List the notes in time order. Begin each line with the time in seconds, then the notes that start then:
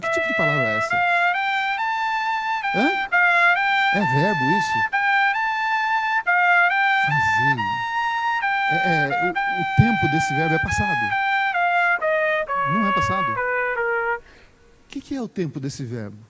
0.02 E5
0.89 F5
1.34 G5
1.78 A5
2.62 G5
3.11 F5
3.55 G5
4.00 A5
4.92 G5
5.33 A5
6.26 F5
6.69 G5
7.10 A5
7.57 A#5
8.41 G5
9.09 F5
9.35 G5
10.67 G#5
11.11 G5
11.53 F5
12.00 D#5
12.47 C#5
13.36 B4
13.76 A#4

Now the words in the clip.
Que tipo de palavra é essa? Hã? É verbo isso? Fazei. É, é, o, o tempo desse verbo é passado. Não é passado. O que, que é o tempo desse verbo?